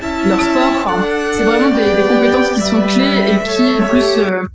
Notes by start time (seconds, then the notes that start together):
0.00 C#4 E4 E5 A5
0.85 D4 A4 D5 F#5
1.71 B3 G4 G5
2.59 G3 B4 E5
3.41 A3 A4 C#5
3.87 G4